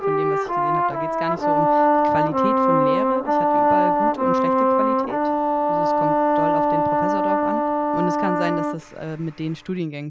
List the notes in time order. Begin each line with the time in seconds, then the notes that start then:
0.00 G4
0.47 F4
0.92 E4
1.38 D4
2.31 C4
3.26 D4
4.15 C4
5.09 D4